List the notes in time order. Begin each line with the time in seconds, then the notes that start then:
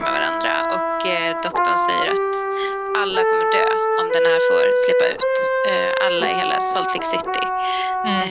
0.00 E4
1.56 F4
2.06 G4
3.14 A4
4.09 B4
5.20 C5
6.20 F#4
6.98 E4
7.25 F#4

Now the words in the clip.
med varandra och eh, doktorn säger att alla kommer dö om den här får slippa ut. Eh, alla i hela Salt Lake City. Mm.